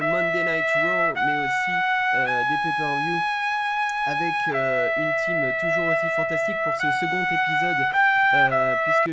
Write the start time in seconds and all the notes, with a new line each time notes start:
0.00 E5
1.15 F#5
2.26 G#5
4.53 E5
6.79 F#5
7.93 G5
8.51 E5